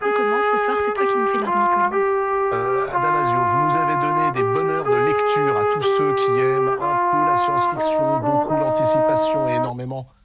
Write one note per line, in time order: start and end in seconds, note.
0.01 0.96 G#4
0.96 1.45 G4
1.45 1.91 F4
1.91 2.88 G4
2.92 4.35 F4
4.35 4.83 G4
4.84 5.81 G#4
5.81 6.77 G4
6.80 7.76 F4
7.76 8.22 D#4
8.22 8.46 D4
8.48 9.69 D#4